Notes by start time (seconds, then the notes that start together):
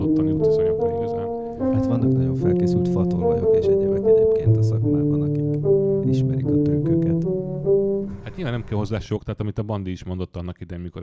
0.00 D#3
0.39 A3
0.78 A#3
1.59 C4
2.01 C3
2.40 F3
3.21 A#3
3.42 A3
3.62 G3
4.03 A3
4.44 A2
4.82 D3
5.63 G3
6.03 C3
6.44 D3
6.83 E3
7.23 F#3
7.64 G3